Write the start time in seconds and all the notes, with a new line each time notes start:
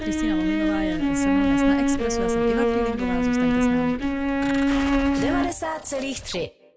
0.00 D#4
0.99 C#4
1.99 A#3
2.98 B3
4.00 C#4